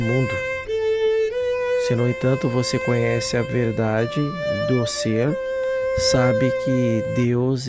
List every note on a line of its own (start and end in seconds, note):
0.00 0.66 C5
0.66 1.30 A4
1.30 1.96 B4
1.96 3.94 C5
3.97 5.29 D5
5.29 7.25 C5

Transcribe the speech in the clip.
mundo. Se, no entanto, você conhece a verdade do ser, sabe que Deus